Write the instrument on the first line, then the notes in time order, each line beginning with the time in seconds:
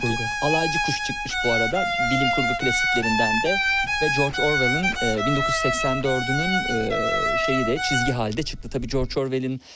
violin
0.00 G#5
1.30 F#5
1.75 F5
2.60 F#5
3.02 A5
3.45 G5
3.86 G#5
4.33 F#5
4.82 G5
4.95 F#5
5.17 E5
6.04 F#5
6.89 E5
7.75 F#5